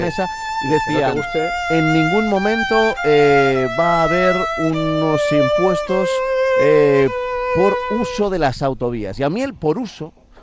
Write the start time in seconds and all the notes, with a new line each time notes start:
0.00 A5
1.16 F5
2.35 G5
2.96 F5
3.54 E5
4.73 D5
5.87 C5
7.06 B4